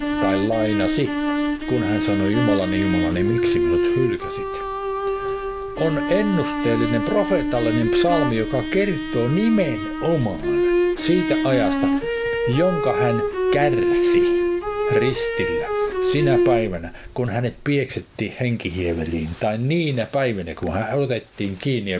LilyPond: \new Staff \with { instrumentName = "viola" } { \time 4/4 \tempo 4 = 115 d'4 dis'4 d'4 dis'4~ | dis'8 d'8 dis'4 f'2 | g'2. d'4~ | d'2~ d'8 dis'8 f'8 d'8 |
dis'1 | f'4 dis'4 cis'4 ais'4 | gis'4. fis'8 f'2 | gis'4 ais'4 gis'8 fis'8 f'4 | }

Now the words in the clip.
tai lainasi, kun hän sanoi Jumalani, Jumalani, miksi minut hylkäsit? On ennusteellinen profeetallinen psalmi, joka kertoo nimenomaan siitä ajasta, jonka hän kärsi ristillä sinä päivänä, kun hänet pieksettiin henkihieveriin, tai niinä päivinä, kun hän otettiin kiinni ja